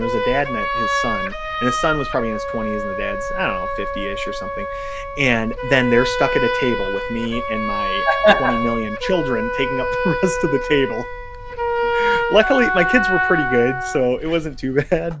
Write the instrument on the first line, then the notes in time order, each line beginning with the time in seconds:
oboe
0.00 B4
0.44 C#5
1.31 D#5
2.16 C#5
5.57 B4
7.31 C#5
9.00 B4
11.57 A#4
12.40 F#4